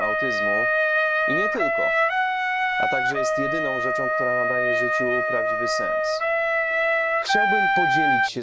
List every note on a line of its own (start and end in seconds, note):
0.00 1.55 D#5
1.58 2.09 E5
2.09 3.13 F#5
3.14 6.20 D#5
6.20 7.23 E5
7.27 8.29 G5